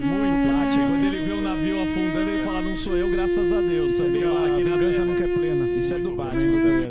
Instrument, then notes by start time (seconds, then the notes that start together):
viola
0.00 C#4
1.13 D#4
2.88 F4
6.32 E4